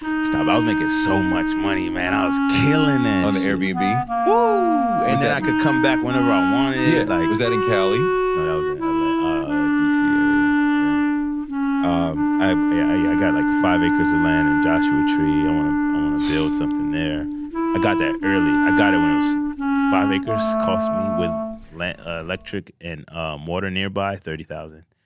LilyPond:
\new Staff \with { instrumentName = "clarinet" } { \time 4/4 \tempo 4 = 89 dis'2. cis'4~ | cis'4. b8 ais2 | dis'4 cis'4 dis'8 e'8 fis'4~ | fis'4 e'4 d'2~ |
d'4 cis'4 d'2~ | d'1~ | d'2 e'4 d'4~ | d'4 cis'4 a2 | }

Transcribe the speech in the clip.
stop. I was making so much money, man. I was killing that On the shit. Airbnb? Woo! Was And then I in- could come back whenever I wanted. Yeah. like was that in Cali? no, that was in LA, uh, DC area. Yeah. Um, I, I I got like five acres of land in Joshua Tree. I want to I want to build something there. I got that early. I got it when it was five acres. Cost me with la- uh, electric and um, water nearby thirty thousand.